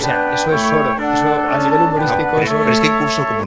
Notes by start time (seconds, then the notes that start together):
0.00 B3 D4 B4 G5
0.49 A3 E4 C#5
0.97 D4 A4 F#5
1.46 C#4 A5
1.97 B3 B4 G5
2.22 F#5
2.43 A3 A4 C#5 E5